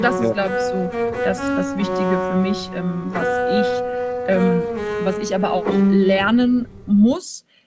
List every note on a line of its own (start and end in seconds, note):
0.00 0.45 F#3
0.45 0.91 B3
0.91 1.14 A#3
1.14 1.37 B3
1.37 1.79 C#4
1.79 3.15 F#3
3.17 4.31 B3
4.31 4.76 A#3
4.76 5.67 G#3
5.69 6.14 G3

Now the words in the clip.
Das ist, Ja. glaube ich, so das, das Wichtige für mich, ähm, was ich, ähm, was ich aber auch lernen muss.